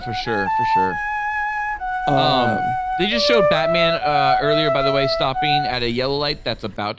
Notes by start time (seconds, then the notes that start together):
0.00 F#5
0.25 G#5
0.46 A5
0.89 G#5
1.78 F#5
3.10 D5
3.54 E5
3.99 F#5
4.41 E5
5.31 F#5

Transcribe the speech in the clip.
for sure, for sure. Um, Um, They just showed Batman uh, earlier, by the way, stopping at a yellow light that's about